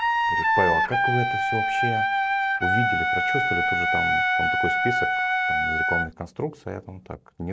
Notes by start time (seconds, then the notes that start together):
0.00 A#5
0.43 A5
0.91 G5
2.60 F#5